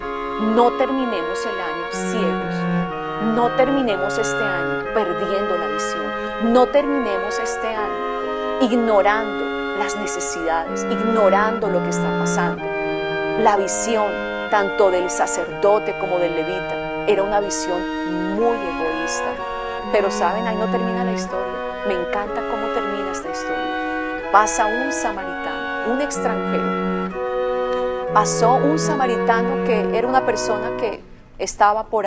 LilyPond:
<<
  \new Staff \with { instrumentName = "oboe" } { \time 4/4 \tempo 4 = 62 cis''2. dis''4 | f''4 dis''2 cis''4 | dis''4 f''2 e''4 | f''4 g''4 f''2 |
g''2 ais''4 gis''4 | ais''2 b'4 e''4 | fis''4 gis''4 fis''4 e''4 | dis''4 cis''2 b'4 | }
  \new Staff \with { instrumentName = "clarinet" } { \time 4/4 gis'4 ais'2~ ais'8 c''8 | cis''4 c''2 ais'4 | gis'2. ais'4 | gis'4 g'4 c''4 ais'4~ |
ais'2. cis''4~ | cis''8 b'8 cis''4 dis''4 cis''4 | b'2 cis''4 ais'4 | fis'4 gis'4 fis'2 | }
  \new Staff \with { instrumentName = "trombone" } { \time 4/4 f'2 fis'2 | gis'2. f'8 fis'8 | f'8 dis'8 cis'2. | d'4 dis'2 d'4 |
dis'2. f'4 | fis'2~ fis'8 b'8 gis'4 | fis'4 e'8 dis'8 cis'2 | b4. ais16 gis16 ais4 dis'4 | }
  \new Staff \with { instrumentName = "cello" } { \time 4/4 cis'4 ais4 fis8 f8 dis4 | cis4 gis2 ais4 | c'4 cis'2 g4 | f4 dis4 gis4 ais4 |
dis2 dis'4 cis'8 b8 | ais8 gis8 fis4 b4 cis'4 | dis'4 e'4 ais4 fis4 | b4 e4 fis4 b,4 | }
>>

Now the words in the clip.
no terminemos el año ciegos. No terminemos este año perdiendo la visión. No terminemos este año ignorando las necesidades, ignorando lo que está pasando. La visión tanto del sacerdote como del levita era una visión muy egoísta. Pero saben, ahí no termina la historia. Me encanta cómo termina esta historia. Pasa un samaritano, un extranjero. Pasó un samaritano que era una persona que estaba por